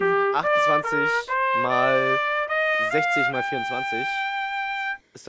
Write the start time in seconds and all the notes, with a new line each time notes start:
0.00 G4
0.43 D5
0.83 A#4
1.27 C5
1.69 D5
2.48 D#5
2.90 F5
3.32 G5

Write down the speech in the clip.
noch. 28 mal 60 mal 24 ist